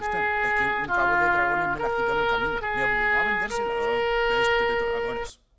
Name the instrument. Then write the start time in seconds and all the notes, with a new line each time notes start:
oboe
0.00 G#4
0.88 F4
1.78 A#4
2.61 G#4
3.49 A#4